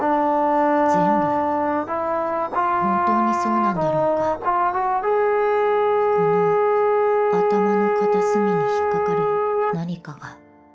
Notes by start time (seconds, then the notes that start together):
0.00 D4
1.87 E4
2.54 F4
3.75 D#4
4.44 F4
4.73 F#4
5.02 G#4